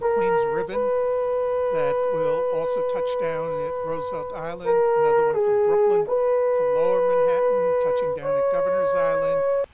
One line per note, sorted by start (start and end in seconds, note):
0.01 0.71 A#4
0.71 4.64 B4
4.64 5.33 A#4
5.33 6.05 G#4
6.07 8.21 B4
8.21 9.64 C#5